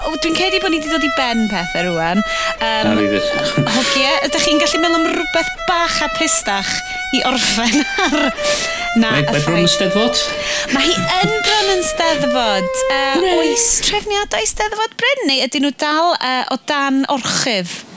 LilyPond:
\new Staff \with { instrumentName = "violin" } { \time 4/4 \tempo 4 = 140 dis''2 e''4 fis''4~ | fis''4 e''4 d''2~ | d''4 cis''4 d''4 e''4 | fis''4 e''2 fis''4~ |
fis''2 g''4 e''8 d''8 | e''8 f''8 d''2.~ | d''4 e''4 f''4 dis''4 | d''4 c''2 ais'4 | }